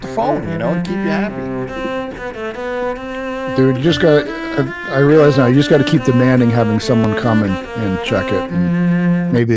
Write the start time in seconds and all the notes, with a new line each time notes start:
0.01 C3
0.21 D3
0.44 E3
0.63 F3
0.87 G3
1.28 C3
1.68 C4
2.17 B3
2.34 A3
2.54 B3
2.96 C4
3.84 D4
4.26 E4
4.67 F4
5.12 C4
5.54 D4
5.97 C4
6.37 A#3
6.80 A3
7.23 D4
7.47 C4
7.64 A#3
8.06 C4
8.49 F3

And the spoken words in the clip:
the phone, you know, to keep you happy. dude you just got I, I realize now you just got to keep demanding having someone come and, and check it and maybe